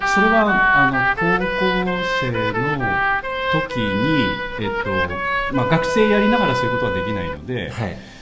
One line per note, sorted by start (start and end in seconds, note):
0.00 0.44 G4
0.46 0.92 F#4
0.92 1.15 G4
1.16 1.39 A4
1.39 1.85 B4
1.85 2.32 C5
2.33 2.53 B4
2.53 2.76 A4
2.79 3.22 G4
3.22 3.68 C5
3.69 4.61 B4
4.62 4.84 A#4
4.84 5.07 C5
5.08 5.53 C#5
5.53 7.37 B4